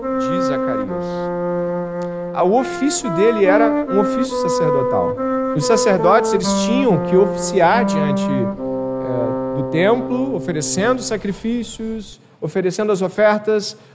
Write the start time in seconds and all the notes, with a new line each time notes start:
0.00 C4
0.86 F3
2.55 F4
3.03 E4
3.43 D4
3.85 C4
4.28 B3
5.16 C4
5.58 B3
5.96 A3
6.42 G3
6.88 F3
7.71 G3
8.55 C3